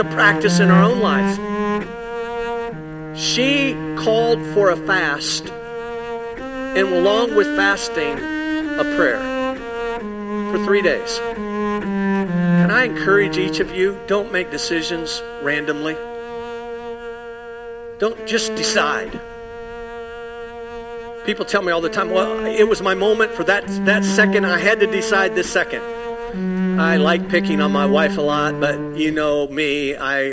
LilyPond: \new Staff \with { instrumentName = "cello" } { \time 4/4 \tempo 4 = 66 dis8 f8 g8 gis8 ais4 dis4~ | dis2 ais4 c'4 | d'8 ais8 dis'8 d'8 c'8 ais8 gis4 | ais8 gis8 g8 f8 dis4 ais4~ |
ais1 | a4 ais2. | a4 ais4 g4 a4 | ais4 fis4 g4 d4 | }